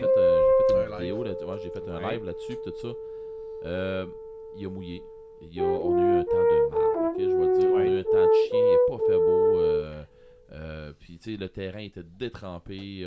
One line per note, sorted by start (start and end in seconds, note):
0.00 0.89 C5
0.89 5.56 A4
5.56 5.79 G4
5.83 6.27 F4
6.27 6.71 A#4
6.72 6.94 A4
6.94 7.14 E4
7.14 8.03 F#4
8.05 8.49 A4
8.50 8.95 B4
8.98 9.87 A4